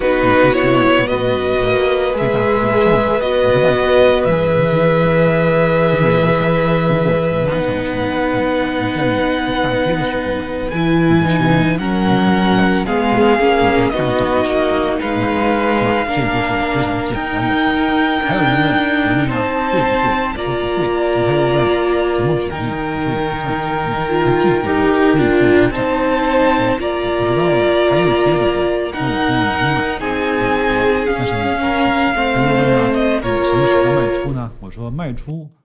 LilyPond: <<
  \new Staff \with { instrumentName = "violin" } { \time 4/4 \tempo 4 = 56 b'8 cis''8 dis''4 e''4 dis''4 | e''2. fis''4~ | fis''2 gis''4 fis''4 | f''4 dis''4 f''2 |
g''2 a''4 ais''4~ | ais''4 g''2. | a''4 ais''2 fis''4 | gis''4 f''4.~ f''16 dis''16 cis''4 | }
  \new Staff \with { instrumentName = "violin" } { \time 4/4 fis'4 b'2.~ | b'1~ | b'2. ais'4 | gis'4 fis'4 b'4 ais'4~ |
ais'2 c''4 d''4~ | d''4 ais'2. | c''4 d''2 ais'4 | gis'4. ais'8 c''4 ais'4 | }
  \new Staff \with { instrumentName = "viola" } { \time 4/4 dis'8 e'8 fis'4 gis'4 fis'4 | gis'2. dis'4~ | dis'2 e'8 dis'8 cis'4 | b8 cis'8 dis'2 d'4 |
dis'2. f'4~ | f'4 dis'4. f'8 g'8 f'8 | dis'4 f'2 dis'4~ | dis'4 cis'4 c'4 f'4 | }
  \new Staff \with { instrumentName = "cello" } { \time 4/4 b4. ais8 gis4 b4 | e2. b4~ | b2 e4 fis4 | gis8 ais8 b8 ais8 gis4 ais4 |
dis'4 d'4 c'4 ais4~ | ais4 dis2 dis'8 d'8 | c'4 ais2 dis'4 | c'4 cis'4 a4 ais4 | }
>>